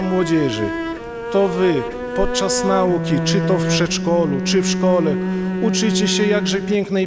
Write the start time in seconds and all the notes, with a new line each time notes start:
0.00 E4
0.95 A#3
1.91 B3
2.88 E3
3.87 F#3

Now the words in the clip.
młodzieży, to wy podczas nauki, czy to w przedszkolu, czy w szkole, uczycie się jakże pięknej